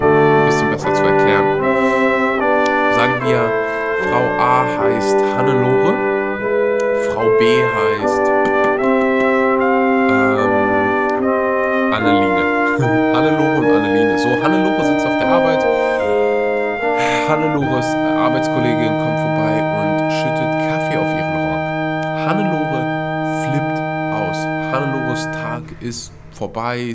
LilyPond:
<<
  \new Staff \with { instrumentName = "trumpet" } { \time 4/4 \tempo 4 = 75 d''4 b'4 e''4 d''4 | c''2 b'2~ | b'4 c''4 d''4 e''4 | f''4 d''4 dis''4 f''4 |
g''4 gis''4 g''2 | f''2 g''2~ | g''1~ | g''1 | }
  \new Staff \with { instrumentName = "horn" } { \time 4/4 fis'4 g'2. | a'2 g'2 | b'4 a'4 g'2~ | g'2. ais'4~ |
ais'2. c''4~ | c''4 ais'2.~ | ais'1~ | ais'1 | }
  \new Staff \with { instrumentName = "trombone" } { \time 4/4 a4 d'4 c'4 d'4 | e'4 d'2. | e'2 d'4 c'4~ | c'4 d'4 c'4 f'4 |
dis'4 ais4 dis'2~ | dis'4 d'4 dis'2~ | dis'1~ | dis'1 | }
  \new Staff \with { instrumentName = "tuba" } { \time 4/4 d4 g4 c'4 b4 | a4 fis4 g2 | gis4 a4 b4 c'4~ | c'4 b4 c'4 d'4 |
dis'4 d'4 dis'8 d'8 c'8 ais8 | gis4 ais4 dis2~ | dis1~ | dis1 | }
>>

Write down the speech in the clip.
ein bisschen besser zu erklären. Sagen wir, Frau A heißt Hannelore, Frau B heißt ähm, Anneline. Hannelore und Anneline. So, Hannelore sitzt auf der Arbeit. Hannelores Arbeitskollegin kommt vorbei und schüttet Kaffee auf ihren Rock. Hannelore flippt aus. Hannelores Tag ist vorbei.